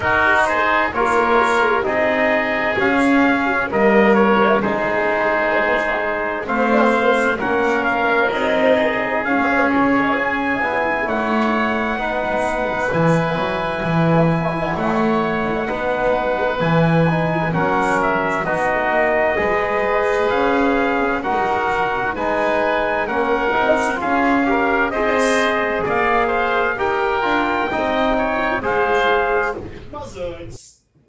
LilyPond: <<
  \new Staff \with { instrumentName = "trumpet" } { \time 4/4 \tempo 4 = 65 ais'8 c''8 cis''4 dis''4 f''4 | dis''8 cis''8 c''2 f''4 | fis''8 f''8 dis''4 f''8 cis''8 gis''4 | fis''2 gis''2 |
fis''2 gis''4 fis''8 e''8 | dis''2 f''4 fis''4 | gis''4 fis''4 f''4 dis''4 | f''4 g''2 f''4 | }
  \new Staff \with { instrumentName = "oboe" } { \time 4/4 fis'8 gis'8 ais'4 gis'2 | ais'4 gis'2 c''4 | ais'4. gis'2~ gis'8 | cis''4 b'2. |
cis''4 b'2 ais'4 | fis'4 b'2 ais'4 | b'4 ais'4 gis'8 ais'8 c''4 | d''8 c''8 ais'4 dis''8 cis''8 c''4 | }
  \new Staff \with { instrumentName = "trombone" } { \time 4/4 dis'4 f'4 dis'4 cis'4 | ais4 dis'2 c'4 | cis'4 dis'4 cis'4. e'8~ | e'4 dis'4 e'2~ |
e'4 dis'4 e'8 dis'8 cis'4 | dis'4 gis'2 fis'4 | dis'4 cis'8 dis'8 f'8 g'8 gis'4~ | gis'4 g'8 f'8 dis'4 gis'4 | }
  \new Staff \with { instrumentName = "double bass" } { \time 4/4 dis'4 ais4 c'4 cis'4 | g4 gis2 a4 | ais4 c'4 cis'4. b8 | a4 b4 e8 fis8 e4 |
a4 b4 e4 fis4 | b8 ais8 gis4 cis'4 dis'4 | gis4 ais8 c'8 cis'4 c'4 | ais4 dis'8 d'8 c'4 gis4 | }
>>